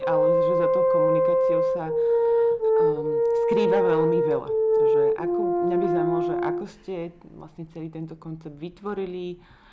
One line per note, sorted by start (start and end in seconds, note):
0.00 1.85 C5
1.86 2.59 A#4
2.59 2.95 A4
2.95 4.43 A#4
4.45 5.18 A4
5.18 6.66 F4